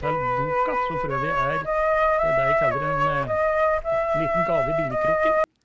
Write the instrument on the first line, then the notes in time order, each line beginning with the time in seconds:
flute
0.01 B4
1.09 C#5
1.64 D#5
2.18 E5
2.70 C#5
3.26 D#5
3.83 E5
4.90 D#5